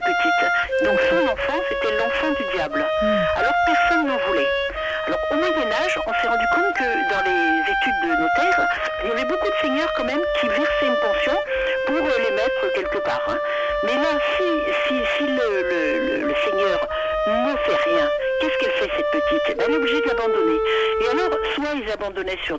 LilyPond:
\new Staff \with { instrumentName = "clarinet" } { \time 4/4 \tempo 4 = 89 f''4 c''4 cis''2 | dis''4 f''4 cis''4 dis''4~ | dis''4 f''4 g''2 | f''4 dis''2 d''4~ |
d''4 c''2 d''4~ | d''2. c''4 | d''4 dis''4 d''4 c''4 | d''4 ais'4 a'2 | }